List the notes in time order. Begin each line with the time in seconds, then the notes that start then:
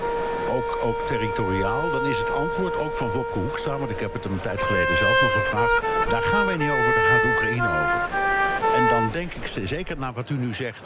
0.00 A#4
4.56 C5
5.55 A#4
5.82 A4
6.06 A#4
6.59 A4
7.57 F4
8.11 G4
8.60 A4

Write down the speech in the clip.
Ook, ook territoriaal, dan is het antwoord ook van Wopke Hoekstra... want ik heb het hem een tijd geleden zelf nog gevraagd... daar gaan wij niet over, daar gaat Oekraïne over. En dan denk ik, zeker na wat u nu zegt...